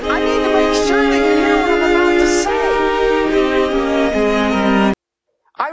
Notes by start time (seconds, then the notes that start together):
0.00 C4 D#4 G#4 D#5
0.84 C#4 F5
1.25 D#4
1.64 D4 F4
2.45 D#4 G4 A#4
3.32 C4 D#5
3.70 A#3 C#4
4.11 G#3 C4 G#4
4.50 G3 A#4